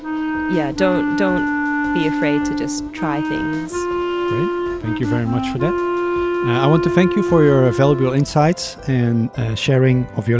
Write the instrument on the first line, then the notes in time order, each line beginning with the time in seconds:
clarinet
0.00 D#4
0.73 D4
2.93 D#4
3.70 F4
4.80 D#4
5.00 D4
5.22 C4
5.57 F4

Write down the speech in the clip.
yeah, don't don't be afraid to just try things. Great, thank you very much for that. Uh, I want to thank you for your valuable insights and uh, sharing of your